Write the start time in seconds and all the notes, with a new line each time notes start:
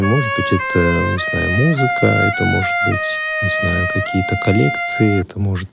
0.01 C#5
0.59 C5
1.17 D#5
1.77 F5
2.33 F#5
2.62 F5
2.91 D#5
4.05 F5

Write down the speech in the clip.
Может быть, это, не знаю, музыка, это может быть, не знаю, какие-то коллекции, это может